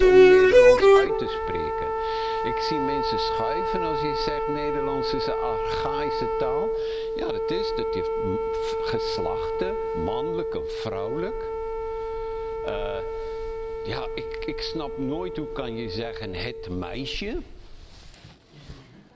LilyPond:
\new Staff \with { instrumentName = "violin" } { \time 4/4 \tempo 4 = 112 fis'4 b'8 g'8 a'2~ | a'1~ | a'1~ | a'1~ |
a'1~ | a'1~ | a'1~ | a'1 | }